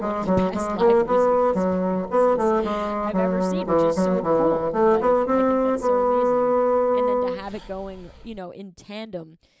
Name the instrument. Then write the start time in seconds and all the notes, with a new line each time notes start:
bassoon
0.00 G#3
0.25 F#3
0.54 G#3
0.78 A#3
1.06 B3
1.54 F#3
2.10 B3
2.36 A3
2.63 G#3
3.12 F#3
3.66 E3
3.95 F#3
4.22 E3
4.72 A3
5.00 B3
5.26 C4
5.80 B3